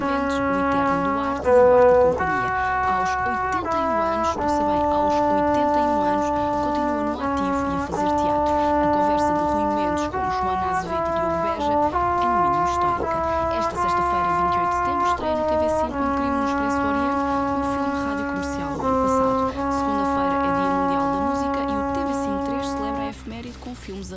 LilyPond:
\new Staff \with { instrumentName = "trombone" } { \time 4/4 \tempo 4 = 83 cis'2 b4 fis'4~ | fis'4 e'4 d'2~ | d'2 cis'4 d'4~ | d'2 fis'4 e'4 |
d'8 f'4. e'4 f'4~ | f'4 dis'4 cis'2~ | cis'2 c'4 cis'4~ | cis'1 | }